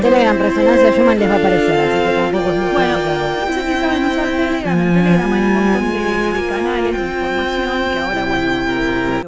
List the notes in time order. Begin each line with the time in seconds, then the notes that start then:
0.00 C4 E4 C5
1.15 D4 F4 A4 F5
1.74 C4
2.33 A#3 D5 G5
3.46 C4 E4 C5
4.62 F3 F4 G#5
5.23 G3
5.80 G#3
6.35 A#3
6.92 C4 G5
8.10 C3 E4
8.67 A#4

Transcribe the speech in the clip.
Telegram Resonancia Schumann les va a aparecer, así que tampoco es muy Bueno, complicado. no sé si saben usar Telegram. En Telegram hay un montón de, de canales de información que ahora, bueno, eh, creo que